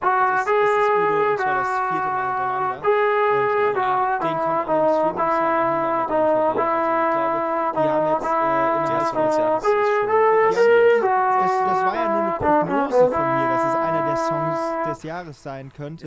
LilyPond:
\new Staff \with { instrumentName = "trombone" } { \time 4/4 \tempo 4 = 128 fis'4 gis'2 fis'4~ | fis'2 gis'2 | fis'4 e'4 dis'4 e'4~ | e'4 dis'4 e'2~ |
e'8 dis'4 e'2 dis'8~ | dis'8 gis'4 a'4 ais'4 fis'8~ | fis'4. e'4 d'8 cis'8 b8 | e'1 | }